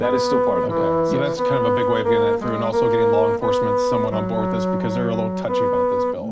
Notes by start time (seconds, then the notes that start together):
0.01 B3
0.68 E3
1.36 B3
2.03 A#3
2.40 G#3
2.71 A#3
3.40 B3
4.11 F#3
5.46 B3